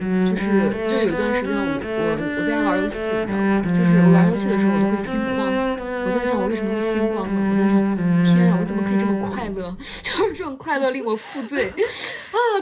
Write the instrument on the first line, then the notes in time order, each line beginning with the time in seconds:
cello
0.00 F#3
0.39 G3
0.72 A3
1.10 B3
1.44 C#4
1.83 A3
2.18 D4
2.93 A3
3.27 G3
3.64 F3
4.32 G3
5.07 C4
5.78 B3
6.50 A3
7.26 G3
7.96 F3
8.65 G3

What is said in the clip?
就是就有一段时间，我我我在家玩游戏，你知道吗？就是我玩游戏的时候，我都会心慌。我在想，我为什么会心慌呢？我在想，天呀，我怎么可以这么快乐？就是这种快乐令我负罪 啊！